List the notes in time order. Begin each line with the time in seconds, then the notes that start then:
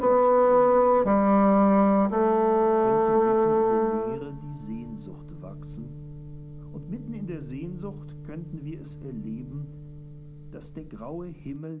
0.00 B3
1.04 G3
2.10 A3
4.20 D3